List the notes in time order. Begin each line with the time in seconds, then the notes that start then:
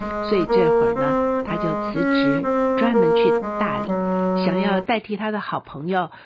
0.00 G#3
0.48 A#3
0.95 C4
1.46 G#3
1.94 C#4
2.42 C4
2.92 A#3
3.41 G#3
3.86 F#3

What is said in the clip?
所以这会儿呢，他就辞职，专门去大理。想要代替他的好朋友